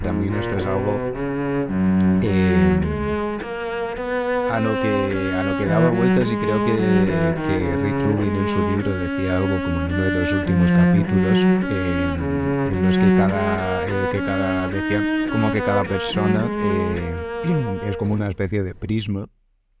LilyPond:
\new Staff \with { instrumentName = "cello" } { \time 4/4 \tempo 4 = 106 gis,8 ais,8 b,4 cis4 fis,4 | fis4 gis4 ais4 b4 | c'4 cis'4 e8 fis8 gis4 | fis8 e8 dis8 cis4 gis4 cis'8~ |
cis'4. d'4 f4 fis8~ | fis8 cis'4 cis4 fis4 gis8 | ais8 b8 cis'4 dis'4 cis'8 b8 | ais8 fis8 gis4 ais2 | }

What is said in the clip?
También esto es algo eh, a lo que a lo que daba vueltas y creo que, que, Rick Rubin en su libro decía algo como en uno de los últimos capítulos em, en los que cada el que cada decía como que cada persona eh, es como una especie de prisma